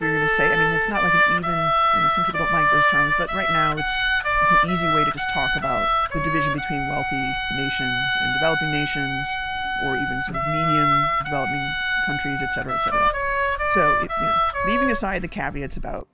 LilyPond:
\new Staff \with { instrumentName = "oboe" } { \time 4/4 \tempo 4 = 128 a'2 d''4 e''4~ | e''4 d''2 e''4 | fis''4 d''4 e''4 fis''4 | e''4 cis''4 fis''2~ |
fis''1~ | fis''2 e''2 | fis''2. e''8 d''8 | cis''4 d''4 e''4 cis''4 | }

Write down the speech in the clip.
we we're going to say, I mean, it's not like an even, you know, some people don't like those terms, but right now it's it's an easy way to just talk about the division between wealthy nations and developing nations, or even sort of medium developing countries, et cetera, et cetera. So, it, you know, leaving aside the caveats about